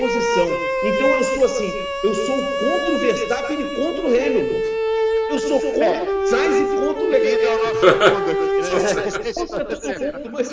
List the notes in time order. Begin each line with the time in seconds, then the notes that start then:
0.00 A#4
0.46 C5
1.41 C#5
4.20 A4
6.04 G4
6.95 A4
7.87 G4